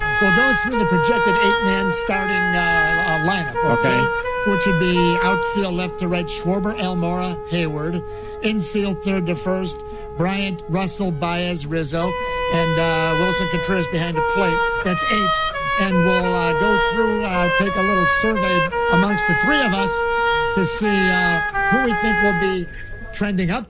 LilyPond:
\new Staff \with { instrumentName = "oboe" } { \time 4/4 \tempo 4 = 85 gis'4 ais'2 gis'4~ | gis'4 ais'4 b'4 ais'4 | gis'1~ | gis'1~ |
gis'4 b'2. | ais'4 dis''4 cis''8 b'8 ais'4~ | ais'8 c''8 cis''4 c''8 ais'8 gis'4 | ais'4. gis'4 g'8 gis'4 | }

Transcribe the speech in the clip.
we'll go through the projected eight man starting uh, uh, lineup. Okay? Okay. Which would be outfield left to right, Schwarber, Almora, Heyward. Infield third to first, Bryant, Russell, Baez, Rizzo, and uh, Willson Contreras behind the plate. That's eight. And we'll uh, go through, uh, take a little survey amongst the three of us to see uh, who we think will be trending up